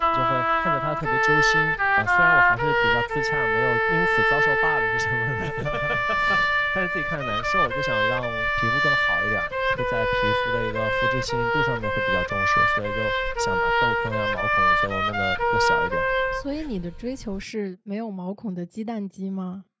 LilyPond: \new Staff \with { instrumentName = "oboe" } { \time 4/4 \tempo 4 = 117 e'2 a'4. g'8 | f'4 ais'4 a'2~ | a'2. d''4~ | d''2 dis''8 d''8 c''4 |
d''2~ d''8 c''8 b'4~ | b'4 c''4 ais'4 c''4 | d''4 c''4 ais'4. c''8 | d''4 dis''8 f''8 ais'4 c''4 | }